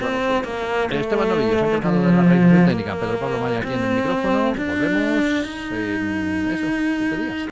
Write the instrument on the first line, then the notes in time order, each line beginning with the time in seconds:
cello
0.00 C4
0.43 A#3
0.90 A3
1.83 F3
2.71 A#3
3.63 C4
4.57 D4
5.43 D#4